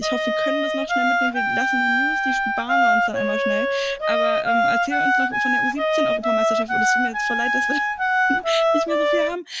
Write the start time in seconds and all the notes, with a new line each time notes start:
0.01 D#5
0.88 F5
1.33 G5
2.67 F5
3.12 C#5
4.00 D#5
4.44 F5
4.89 F#5
5.30 G#5
5.76 D#5
6.22 E5
6.67 F#5
7.12 G#5
7.98 F#5
8.42 E5
8.87 D5